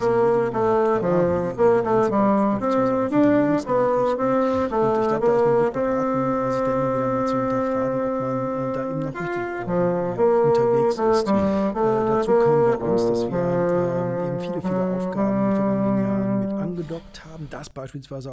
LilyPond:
\new Staff \with { instrumentName = "bassoon" } { \time 4/4 \tempo 4 = 115 ais4 a4 f4 ais8 a8 | g4 c'4 d'4 b4 | c'4 a4 ais4 c'4~ | c'1~ |
c'4. f'4 f4 ais8~ | ais4 a8 g4 a4 ais8~ | ais8 ais,4 f2~ f8 | fis4 g2. | }